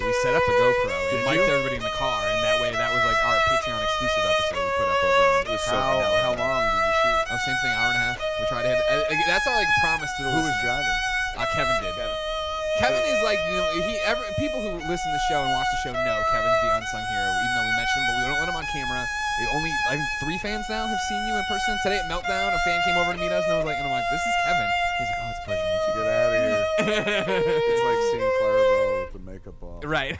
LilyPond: \new Staff \with { instrumentName = "violin" } { \time 4/4 \tempo 4 = 66 b'4 cis''4 dis''4 e''4 | dis''4 cis''4 dis''4 e''4 | fis''4 dis''4 gis''4 fis''4~ | fis''8 e''8 dis''2.~ |
dis''16 fis''4~ fis''16 e''4 fis''4.~ | fis''8 gis''2 fis''4.~ | fis''8 f''4 dis''8 f''2 | dis''2 ais'4 c''4 | }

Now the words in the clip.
We set up a GoPro and Did mic'd you? everybody in the car, and that way that was like our Patreon exclusive episode we put up over on. It was so How vanilla, how though. long did you shoot? oh same thing, hour and a half. We tried to hit. Uh, that's our like promise to the Who listener. was driving? Uh, Kevin did. Kevin? Kevin is like he. Every, people who listen to the show and watch the show know Kevin's the unsung hero. Even though we mentioned him, but we don't let him on camera. It only I think three fans now have seen you in person. Today at Meltdown, a fan came over to meet us and I was like, and I'm like, this is Kevin. And he's like, oh, it's a pleasure to meet you. Get out of here. it's like seeing Clarabelle with the makeup off. Right.